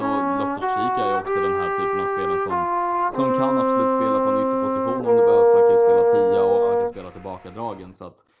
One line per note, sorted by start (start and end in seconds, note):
0.00 0.61 C#4
0.61 1.24 F#4
1.25 2.49 G4
2.49 3.12 F4
3.14 5.03 C4
5.03 6.93 A#3